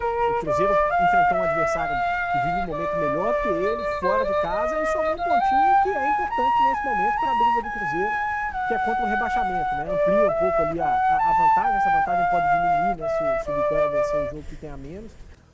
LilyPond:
\new Staff \with { instrumentName = "flute" } { \time 4/4 \tempo 4 = 134 ais'4 d''4 f''4 e''4 | f''2 d''2~ | d''4 c''8 d''8 dis''4. f''8 | g''4 gis''4 ais''4 gis''4 |
ais''4 gis''2 fis''4~ | fis''2 d''4 e''4 | fis''4 a''4 g''4 f''4~ | f''4 e''4 d''2 | }